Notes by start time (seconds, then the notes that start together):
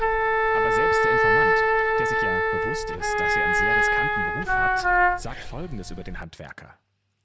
0.00 A4
3.00 G#4
4.46 F#4
4.82 F4